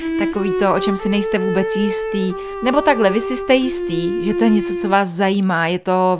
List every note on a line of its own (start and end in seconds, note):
0.00 0.33 E4
0.34 0.66 F#4
0.66 0.99 G4
0.99 2.29 A4
2.29 3.61 G4
3.62 4.94 F4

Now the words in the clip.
takový to, o čem si nejste vůbec jistý. Nebo takhle, vy si jste jistý, že to je něco, co vás zajímá, je to